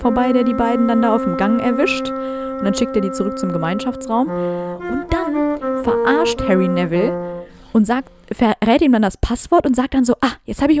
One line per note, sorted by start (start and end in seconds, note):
0.00 4.25 C4
4.25 4.78 F3
4.78 5.05 F4
5.09 5.31 E4
5.31 5.58 D4
5.60 5.84 C4
5.84 6.35 A#3
6.35 6.88 C4
6.92 7.45 F3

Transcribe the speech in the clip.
vorbei, der die beiden dann da auf dem Gang erwischt. Und dann schickt er die zurück zum Gemeinschaftsraum. Und dann verarscht Harry Neville und sagt, verrät ihm dann das Passwort und sagt dann so, ah, jetzt habe ich